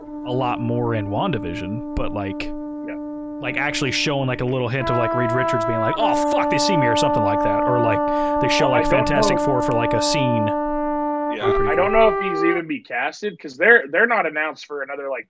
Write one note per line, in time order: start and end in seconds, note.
0.00 4.79 D4
4.79 5.98 E4
5.98 11.38 D4
11.42 12.59 G4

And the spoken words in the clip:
a lot more in WandaVision, but like Yeah. Like actually showing like a little hint of like Reed Richards being like, "Oh fuck, they see me" or something like that, or like they show Well, like Fantastic know- Four for like a scene. Yeah. I cool. don't know if he's even be casted because they're they're not announced for another like